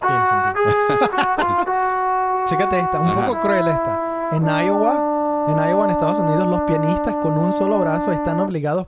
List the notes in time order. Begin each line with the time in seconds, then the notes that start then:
0.02 F#4
0.55 G#4
1.11 F#4
1.39 F4
1.66 F#4
3.31 E4
4.40 D4